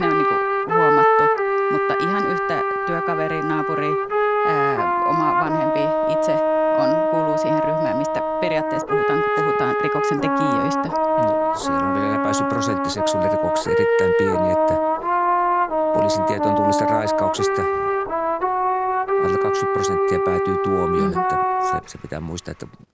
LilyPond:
\new Staff \with { instrumentName = "trombone" } { \time 4/4 \tempo 4 = 88 g'4 a'4 g'2~ | g'2 gis'4 f'4 | dis'1~ | dis'4 gis'2 cis'4 |
dis'4 cis'2 dis'4 | ais'4 dis'4 f'4 dis'4 | d'4 dis'8 g'4 e'8 fis'4 | g'2. fis'4 | }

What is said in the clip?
Ne on niin kuin huomattu, mutta ihan yhtä työkaveri, naapuri, ää, oma vanhempi itse on, kuuluu siihen ryhmään, mistä periaatteessa puhutaan, kun puhutaan rikoksen tekijöistä? No, siellä on vielä päässyt prosentti seksuaalirikoksista erittäin pieni, että poliisin tietoon tullista raiskauksista alle 20 prosenttia päätyy tuomioon, mm. että se, se pitää muistaa, että